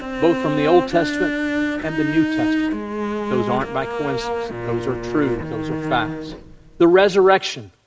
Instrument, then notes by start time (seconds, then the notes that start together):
cello
0.00 C4
0.90 D4
1.82 D#4
2.72 G#3
3.63 A#3
4.50 A#2
5.40 D#3